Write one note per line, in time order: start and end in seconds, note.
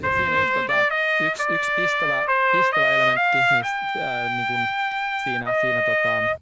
0.02 0.68 C5
0.68 0.90 D5
0.90 1.35 D#5
1.38 2.27 D5
2.27 2.72 C5
2.72 3.16 D#5
3.16 3.61 F5
3.62 5.44 G5
5.45 6.36 D#5